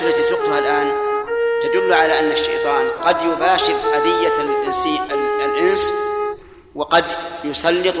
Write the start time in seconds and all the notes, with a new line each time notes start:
0.00 A#4
0.40 G#4
1.26 A#4
2.98 E4
3.40 F#4
3.59 G#4
3.82 A4
4.46 G#4
4.66 F#4
5.10 G#4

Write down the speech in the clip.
التي سقتها الآن تدل على أن الشيطان قد يباشر أذية الإنس وقد يسلط